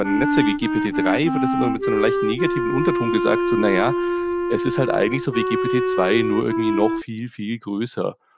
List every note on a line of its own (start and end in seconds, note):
0.00 0.58 D4
0.59 0.88 D#4
0.89 1.18 D4
1.22 1.78 C4
1.78 2.35 G4
2.35 5.27 F4
5.30 6.44 F#4
6.44 7.02 E4